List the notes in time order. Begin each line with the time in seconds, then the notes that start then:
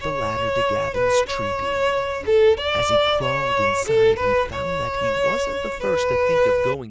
0.00 C#5
0.94 B4
1.26 C#5
2.26 A4
2.57 D5
3.21 C#5
3.87 A4
4.16 B4
4.52 C#5
5.79 B4